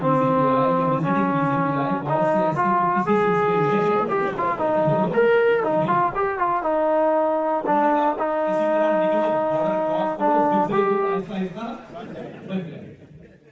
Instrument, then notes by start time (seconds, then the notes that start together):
trombone
0.00 C4
1.02 C#4
2.08 D#4
2.55 F4
3.06 G#4
4.08 G4
4.37 F4
4.58 D#4
5.13 A#4
5.63 D#4
5.87 F4
6.15 G4
6.38 F4
6.62 D#4
7.66 D4
8.18 D#4
10.19 D4
10.71 G4